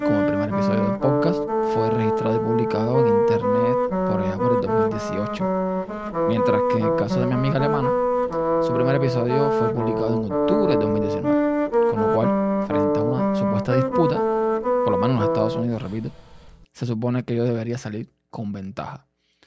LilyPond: \new Staff \with { instrumentName = "bassoon" } { \time 4/4 \tempo 4 = 123 d'4 g4 d4 a4~ | a2 ais4 b4 | fis4 b8 a8 gis4 fis4 | gis8 e8 b4 e8 fis8 gis8 a8 |
b4 e2 a4 | a,4 d2 d'4 | ais8 a8 g4 d4 g4 | c'8 b8 a4 b4 e4 | }